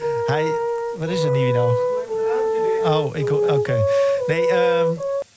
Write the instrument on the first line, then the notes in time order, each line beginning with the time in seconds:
horn
0.00 A#4
1.05 B4
2.07 A4
3.14 G#4
3.65 C#5
4.17 B4
4.97 C#5